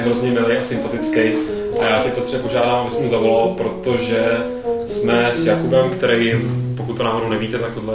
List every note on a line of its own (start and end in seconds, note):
0.00 0.73 B3
0.74 0.97 C#4
0.97 1.45 D#4
1.46 1.70 G#3
1.72 1.96 A#3
1.96 2.41 B3
2.41 2.65 C#4
2.65 2.90 B3
2.91 3.15 A#3
3.15 3.38 G#3
3.42 3.90 F#3
3.91 4.63 B3
4.63 4.87 A#3
4.88 5.08 G#3
5.08 5.32 F#3
5.34 5.80 E3
5.80 6.29 F#3
6.31 6.79 B2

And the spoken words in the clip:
hrozně milý a sympatický. A já tě Petře požádám, abys mu zavolal, protože jsme s Jakubem, který, pokud to náhodou nevíte, tak tohle